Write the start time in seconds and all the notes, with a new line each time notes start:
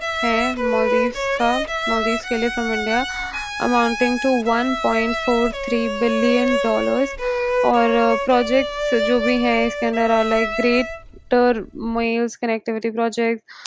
0.00 E5
0.56 B4
1.14 C#5
1.39 D#5
1.67 E5
2.22 F#5
3.33 G#5
4.45 E5
5.52 C#5
7.18 B4
7.73 C#5
8.29 D5
9.92 E5